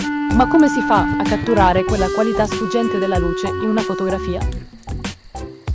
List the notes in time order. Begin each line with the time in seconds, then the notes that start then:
0.00 D4
1.44 E4
1.71 F#4
1.95 G4
2.46 F#4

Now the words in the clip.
Ma come si fa a catturare quella qualità sfuggente della luce in una fotografia?